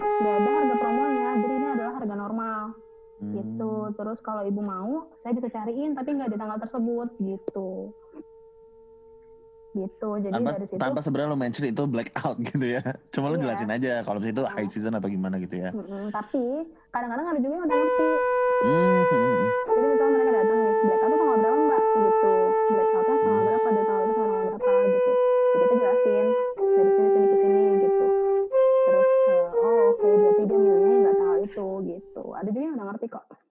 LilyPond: \new Staff \with { instrumentName = "horn" } { \time 4/4 \tempo 4 = 61 gis'2 a'2~ | a'1~ | a'1~ | a'1~ |
a'2 b'2 | a'1~ | a'4 b'2 g'4~ | g'4 c''4 ais'8 gis'8 g'4 | }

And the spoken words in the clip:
nggak ada harga promonya, jadi ini adalah harga normal hmm. gitu. Terus kalau ibu mau, saya bisa cariin tapi nggak di tanggal tersebut gitu. Gitu. Jadi tanpa, dari situ tanpa sebenarnya lo mention itu blackout gitu ya. Cuma iya. lo jelasin aja kalau itu iya. high season atau gimana gitu ya. Hmm, tapi kadang-kadang ada juga yang udah ngerti. Hmm. hmm, hmm. Jadi misalnya mereka datang nih, blackout itu tanggal berapa mbak? Gitu. Blackoutnya tanggal hmm. berapa? Dari tanggal berapa sampai tanggal berapa gitu. Ya kita jelasin dari sini sini ke sini gitu. Terus uh, oh oke okay, berarti dia milihnya nggak tanggal itu gitu. Ada juga yang udah ngerti kok.